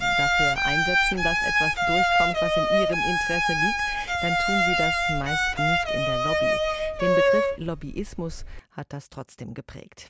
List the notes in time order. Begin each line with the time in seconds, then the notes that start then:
0.00 F5
0.56 G5
1.17 G#5
1.76 F5
2.34 D#5
2.92 G#5
4.07 F5
5.26 F#5
5.57 F5
5.85 D#5
6.98 C#5